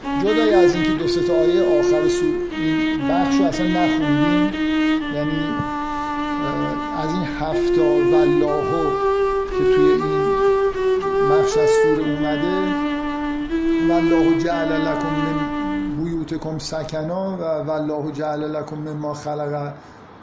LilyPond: \new Staff \with { instrumentName = "viola" } { \time 4/4 \tempo 4 = 120 cis'8 dis'8 f'8 dis'8 f'2~ | f'4 dis'4 cis'4 dis'4 | d'4 dis'4 d'2~ | d'2. f'4~ |
f'4 g'2 fis'4 | g'4. fis'8 g'4 a'4 | d'2. e'4~ | e'4 d'2. | }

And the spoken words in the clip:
جدای از اینکه دو تا آیه آخر سور این بخش رو اصلا نخوندیم یعنی از این هفتا والله که توی این بخش از سوره اومده والله جعل لکم من بیوتکم سکنا و والله جعل لکم ما خلق